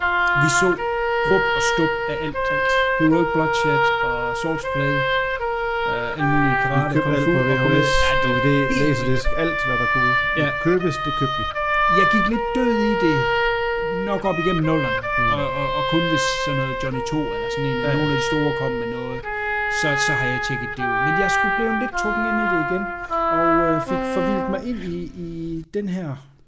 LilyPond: \new Staff \with { instrumentName = "oboe" } { \time 4/4 \tempo 4 = 78 f'4 ais'2 c''4 | ais'2 c''4 ais'4 | g'4 c''2. | d''2 dis''4 d''4 |
ais'2~ ais'8 dis''8 c''8 d''8 | c''2 ais'2~ | ais'4 gis'2 g'4~ | g'8 f'4. e'4 c'4 | }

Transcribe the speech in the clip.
Vi så rup og stup af alt. Alt. Heroic Bloodshed og Swords Play. Uh, alle mulige Vi karate, købte kung alt fu på og. VHS, Ja, det var DVD, helt. Laserdisc, alt hvad der kunne Ja. ja. købes, det købte vi. Jeg gik lidt død i det nok op igennem nullerne. Mm. Og, og, og kun hvis sådan noget Johnny 2 eller sådan en, ja, Ja, ja. ja. nogle af de store kom med noget, så, så har jeg tjekket det ud. Men jeg skulle blive lidt trukken ind i det igen, og øh, fik forvildt mig ind i, i den her